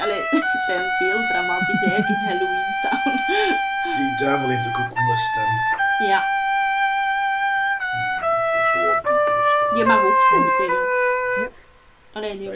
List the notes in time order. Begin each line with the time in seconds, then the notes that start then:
0.00 E5
0.41 F#5
2.02 G5
4.95 A5
5.77 G5
7.79 F#5
8.21 E5
9.05 D5
9.85 C5
10.67 B4